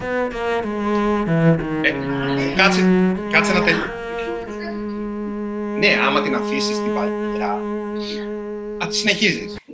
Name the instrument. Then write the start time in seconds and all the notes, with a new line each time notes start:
cello
0.00 B3
0.31 A#3
0.63 G#3
1.26 E3
1.61 D#3
1.89 C#3
2.54 F#3
3.15 G#3
3.84 A#3
4.46 G#3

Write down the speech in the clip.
ναι. Ε, κάτσε, κάτσε να τελ... Ναι, άμα την αφήσεις την παλιά, α, τη συνεχίζεις.